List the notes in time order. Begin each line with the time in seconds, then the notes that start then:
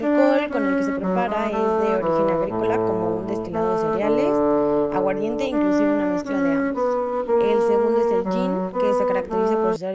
0.01 D4
0.49 C#4
1.02 F#3
1.25 G#3
1.51 A3
1.99 E3
2.47 A2
3.52 A3
4.00 D3
5.50 D4
6.24 C#4
6.74 B3
7.26 A#3
8.23 F#3
8.72 B3
9.29 A3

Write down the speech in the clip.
alcohol con el que se prepara es de origen agrícola como un destilado de cereales, aguardiente e inclusive una mezcla de ambos. El segundo es el gin, que se caracteriza por ser